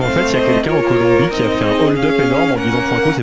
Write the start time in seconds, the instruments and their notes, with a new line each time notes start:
0.00 cello A3, viola C4, violin C5 F5
0.33 violin D#5
0.63 cello A#3, viola F4, violin A#4 C#5
1.29 cello C4, viola D#4, violin D#5
1.62 violin G#4
1.95 viola C#4, cello C#4, violin F5
2.54 cello A#3, violin A#4 F#5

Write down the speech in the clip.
en fait, il y a quelqu'un en Colombie qui a fait un hold-up énorme en disant .co, c'est